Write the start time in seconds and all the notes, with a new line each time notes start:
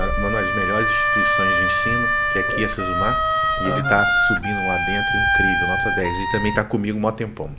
0.00 D5
2.77 D#5
3.83 F5
4.42 G5
6.03 A#5